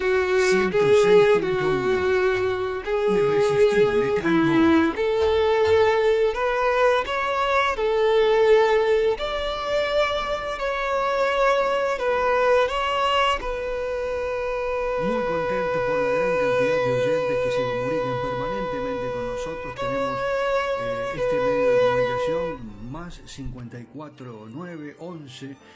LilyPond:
\new Staff \with { instrumentName = "violin" } { \time 4/4 \tempo 4 = 85 fis'4 gis'4 fis'2 | gis'2 e'4 a'4~ | a'4 b'4 cis''4 a'4~ | a'4 d''2 cis''4~ |
cis''4 b'4 cis''4 b'4~ | b'1~ | b'1 | cis''2 b'2 | }